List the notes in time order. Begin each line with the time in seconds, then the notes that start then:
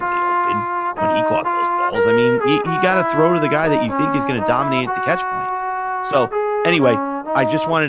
0.00 F4
0.97 D#4
1.44 F4
1.94 A#4
2.40 G#4
2.65 F#4
2.91 E4
3.65 D#4
3.88 C#4
4.37 D#4
4.59 E4
4.86 F#4
6.31 G#4
6.78 C#4
7.24 D#4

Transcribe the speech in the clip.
really open when he caught those balls. I mean, you, you got to throw to the guy that you think is going to dominate at the catch point. So anyway, I just wanted